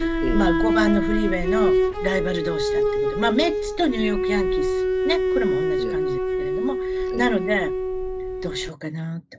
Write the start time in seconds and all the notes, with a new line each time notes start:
0.00 E4
1.43 F#4
1.93 G#4
3.87 F#4